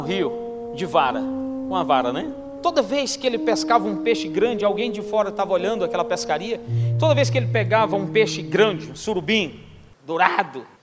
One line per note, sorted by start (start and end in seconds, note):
0.00 1.09 A#3
1.09 2.20 C4
2.25 3.31 C#4
3.31 4.42 D#4
4.44 5.56 G#3
5.57 6.67 A#3
6.67 7.75 A#2
7.75 8.86 D#3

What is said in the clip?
rio de vara com a vara, né? Toda vez que ele pescava um peixe grande, alguém de fora estava olhando aquela pescaria. Toda vez que ele pegava um peixe grande, um surubim, dourado,